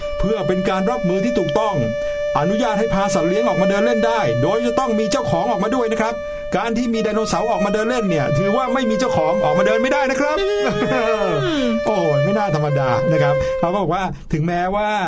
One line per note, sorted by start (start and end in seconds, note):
0.00 6.92 D5
6.92 8.08 D#5
8.08 8.65 D5
8.65 10.38 C5
10.38 11.54 D#5
11.56 12.68 D5
12.68 13.83 C5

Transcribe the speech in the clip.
เพื่อเป็นการรับมือที่ถูกต้องอนุญาตให้พาสัตว์เลี้ยงออกมาเดินเล่นได้ โดยจะต้องมีเจ้าของออกมาด้วยนะครับการที่มีไดโนเสาร์ออกมาเดินเล่นเนี่ย ถือว่าไม่มีเจ้าของออกมาเดินไม่ได้นะครับโอ้ยไม่น่าธรรมดานะครับเขาก็บอกว่าถึงแม้ว่า